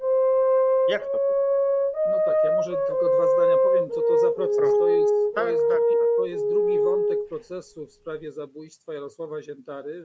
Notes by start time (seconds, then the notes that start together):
0.00 C5
0.98 C#5
1.94 D#5
2.69 C#5
2.90 C5
3.89 A#4
4.35 G#4
5.34 A#4
6.31 G#4